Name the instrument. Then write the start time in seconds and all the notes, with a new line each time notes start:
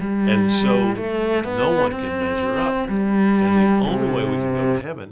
cello
0.00 G3
0.96 A3
1.44 B3
1.91 C4
2.88 G3
3.87 C3